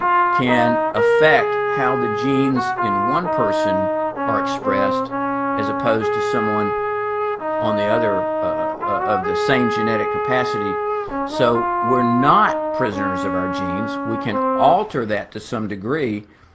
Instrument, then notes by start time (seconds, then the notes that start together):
trombone
0.00 F4
0.48 D#4
0.95 A#4
1.37 G#4
2.55 F#4
2.77 F4
3.24 D#4
4.15 C#4
4.62 C4
5.08 C#4
6.00 G#4
7.39 D#4
8.81 F4
9.00 F#4
9.23 G#4
11.09 C#4
11.31 D#4
11.54 F4
12.45 D#4
12.91 C#4
14.30 C4